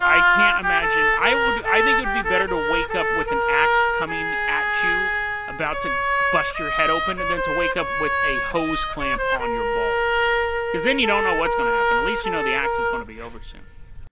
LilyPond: \new Staff \with { instrumentName = "oboe" } { \time 4/4 \tempo 4 = 147 f'4. g'8 a'4 ais'4 | a'4 g'8 a'8 ais'4 a'4 | ais'2 gis'2~ | gis'2 cis''2 |
dis''4. cis''8 c''4 cis''4~ | cis''4 dis''4 cis''8 c''8 ais'4~ | ais'2. a'4 | ais'2 a'4 ais'4 | }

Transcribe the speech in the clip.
I can't imagine. I would, I think it would be better to wake up with an axe coming at you, about to bust your head open, than to wake up with a hose clamp on your balls. Because then you don't know what's going to happen. At least you know the axe is going to be over soon.